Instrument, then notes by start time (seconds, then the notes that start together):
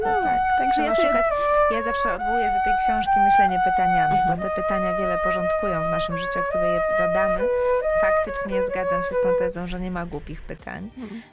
flute
0.00 F#5
0.87 E5
1.30 D5
1.72 C#5
2.17 F#5
3.05 G5
3.48 F#5
4.37 D#5
6.10 C#5
6.50 D#5
7.38 B4
7.81 D#5
8.25 C#5
8.50 B4
8.69 C#5
9.11 B4